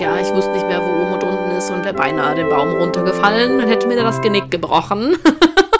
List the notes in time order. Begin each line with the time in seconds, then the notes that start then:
0.00 G3 D4 B4 G5
1.89 C4 G4 E5
2.15 B3
2.42 A3 A4
2.68 G3
2.93 F3 D5
3.44 G3 B3 G4
3.96 C3 E4 C5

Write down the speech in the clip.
Ja, ich wusste nicht mehr, wo oben und unten ist und wäre beinahe den Baum runtergefallen und hätte mir das Genick gebrochen.